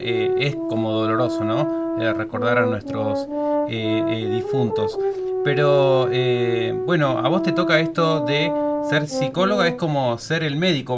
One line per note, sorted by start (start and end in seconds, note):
0.00 0.47 F#4
0.48 2.32 E4
2.32 2.78 B3
2.83 3.26 C#4
3.26 3.73 D4
3.74 4.20 E4
4.20 4.43 F#4
4.43 4.67 G#4
4.69 4.92 A4
4.93 5.12 G4
5.12 7.00 F#4
7.03 7.95 E4
7.95 9.09 D4
9.09 9.32 C4
9.36 9.83 B3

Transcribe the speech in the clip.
eh, es como doloroso, ¿no? Eh, recordar a nuestros eh, difuntos. Pero bueno, a vos te toca esto de ser psicóloga es como ser el médico.